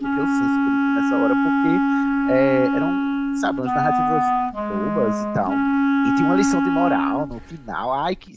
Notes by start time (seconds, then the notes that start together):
0.00 C#4
3.63 B3
4.52 G#3
5.46 C#4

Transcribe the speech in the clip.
do que o senso crítico nessa hora, porque é, eram, sabe, umas narrativas bobas e tal. E tinha uma lição de moral no final. Ai, que